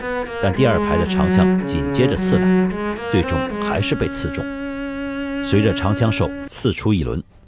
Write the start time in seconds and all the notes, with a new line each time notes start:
0.00 B3
0.26 A#3
0.55 G#3
1.06 F#3
1.61 C#3
2.16 F#3
2.71 G#3
2.96 A#3
3.23 C4
3.49 G#3
3.78 C#4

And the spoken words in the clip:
但第二排的长枪紧接着刺来，最终还是被刺中。随着长枪手刺出一轮，